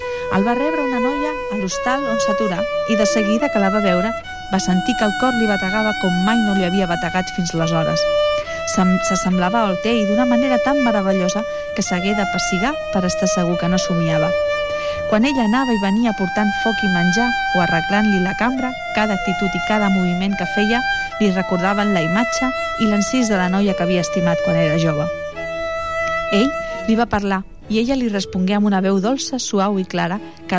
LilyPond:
\new Staff \with { instrumentName = "violin" } { \time 4/4 \tempo 4 = 71 b'2 cis''4 d''4 | e''4 fis''2.~ | fis''4 d''4 e''4 d''4~ | d''2 f''4 dis''4 |
d''2 ais''4 g''4~ | g''2 f''2 | g''4 e''2. | d''2 e''2 | }